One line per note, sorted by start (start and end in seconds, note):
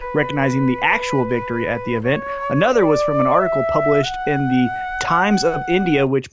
0.00 2.01 B4
2.03 2.70 C#5
2.73 3.39 D5
3.39 4.03 E5
4.03 6.05 F#5